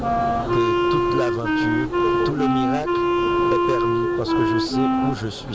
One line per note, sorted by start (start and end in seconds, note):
0.00 0.46 A#3
0.46 1.40 F4
1.40 1.88 D#4
1.89 2.33 F4
2.33 2.81 C4
2.83 4.23 F4
4.23 4.68 E4
4.68 5.15 C4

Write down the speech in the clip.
que toute l'aventure, tout le miracle est permis parce que je sais où je suis.